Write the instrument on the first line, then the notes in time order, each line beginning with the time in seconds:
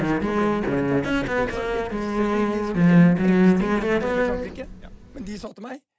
cello
0.00 D#3
0.20 G#3
0.66 C#3
1.04 C#4
1.27 B3
1.49 A#3
1.91 G#3
2.74 F3
3.18 F#3
3.60 G#3
3.82 A3
4.01 B3